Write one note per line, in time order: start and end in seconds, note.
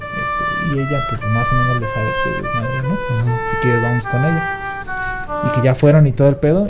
0.00 0.76 D5
0.76 1.17 E5
1.20 1.81 D5
1.81 2.42 C5
2.42 2.62 D5
2.62 2.82 C5
2.82 3.23 B4
3.26 4.03 A4
4.03 4.85 G4
4.86 5.26 F#4
5.26 5.67 D4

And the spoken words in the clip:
Este, y ella, pues más o menos le sabe este desmadre, ¿no? Ajá. Si quieres, vamos con ella. Y que ya fueron y todo el pedo.